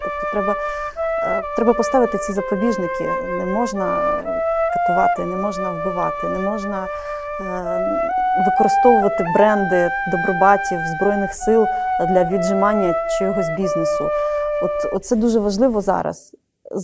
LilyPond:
\new Staff \with { instrumentName = "flute" } { \time 4/4 \tempo 4 = 128 d''2 e''4 d''4~ | d''4 c''2. | d''4 e''4 f''4 d''4~ | d''1~ |
d''16 e''4 fis''4 g''4 e''8 a''16~ | a''16 g''2.~ g''8.~ | g''16 fis''2 e''4.~ e''16~ | e''4 d''2. | }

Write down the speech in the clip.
Тобто треба треба поставити ці запобіжники. Не можна катувати, не можна вбивати, не можна е, використовувати бренди добробатів Збройних сил для віджимання чогось бізнесу. От, це дуже важливо зараз.